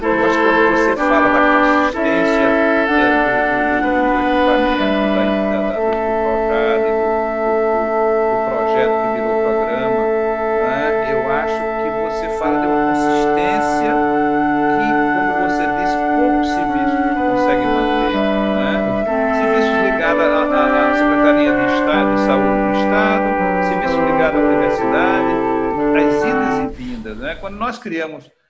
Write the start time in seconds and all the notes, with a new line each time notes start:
0.00 A3 E4 A4 C5
0.95 B3 D4 G4 D5
1.92 C#4 E4 A4 E5
2.86 D4 F#5
3.82 B3 B4
4.78 G3 E5
5.73 A3 C#4 A4
12.39 D3 D4 F#5
15.26 D4
16.67 C#4
17.14 B3 B4
17.62 A3
18.12 G3 E5
19.05 A3 C4 A4
20.02 B3 D4 D5
20.48 C4 G4
20.98 D4
21.44 F#4 C5
21.90 G3 G4 B4
23.38 F#3
23.82 E3 C4 C5
24.30 D3 D4 B4
24.77 C3 E4 A4
25.74 D3 D4
26.18 C4 F#4